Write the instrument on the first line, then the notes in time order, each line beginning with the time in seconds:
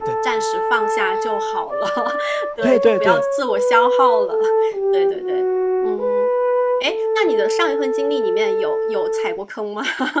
horn
0.00 A4
1.69 D5
2.58 C#5
3.45 B4
4.29 A4
4.72 G4
5.13 F#4
5.98 B4
6.86 A4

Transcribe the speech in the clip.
暂时放下就好了，对，就不要自我消耗了，对对对，嗯。哎，那你的上一份经历里面有有踩过坑吗？